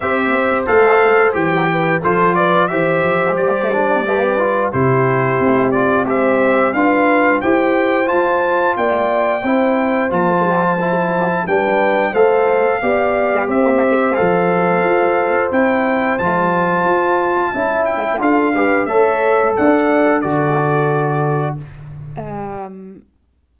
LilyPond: <<
  \new Staff \with { instrumentName = "trumpet" } { \time 4/4 \tempo 4 = 89 e''4 f''4 g''4 c''8 d''8 | e''4 d''2 c''4~ | c''8 d''8 e''4 f''4 g''4 | a''4 g''2 a''4~ |
a''4 g''4 f''2 | e''4 f''2 g''4 | a''2~ a''8 g''8 f''4 | e''4 fis''4 d''2 | }
  \new Staff \with { instrumentName = "horn" } { \time 4/4 c''2~ c''8 b'8 a'8 b'8 | c''2 b'4 g'4~ | g'4 c''4 b'4 c''4~ | c''4 d''4 c''2~ |
c''4 b'4 c''4 d''4 | c''1~ | c''2 e''4 a'8 b'8 | cis''4 d''4 a'2 | }
  \new Staff \with { instrumentName = "trombone" } { \time 4/4 g'4 a'4 g'4 f'4 | g'4. d'8 g'8 f'8 e'4~ | e'8 f'8 g'4 f'4 g'4 | f'2 e'4 f'4 |
e'4 d'4 a'4 g'4~ | g'4 a'2 e'4 | f'2 e'4 f'8 g'8 | a'2 fis'2 | }
  \new Staff \with { instrumentName = "tuba" } { \time 4/4 c'4 a4 e4 f4 | e8 f8 g2 c4 | c'2 d'4 e'4 | f'4 ais4 c'4 f4~ |
f4 g4 a4 b4 | c'4 f4 f'4 c'4 | f4 f'4 cis'4 d'4 | a4 d'4 d2 | }
>>